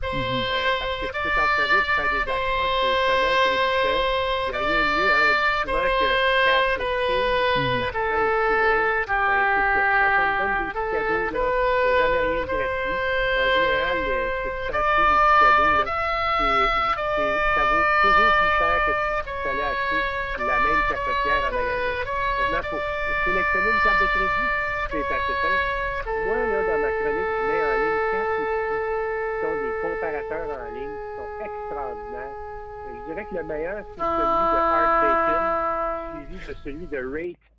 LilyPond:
\new Staff \with { instrumentName = "oboe" } { \time 4/4 \tempo 4 = 53 c''4 d''4 c''2 | d''4 c''4 b'4 a'4 | g'4. a'8 b'4 c''4~ | c''4 d''4 e''4 d''4~ |
d''4 cis''4 d''8 cis''8 b'8 cis''8 | d''2 cis''4 a'4~ | a'2. gis'4~ | gis'2 e'2 | }